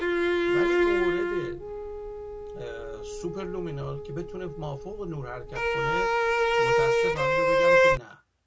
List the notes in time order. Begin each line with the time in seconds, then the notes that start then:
0.00 F4
1.58 G#4
5.56 A#4
7.17 C5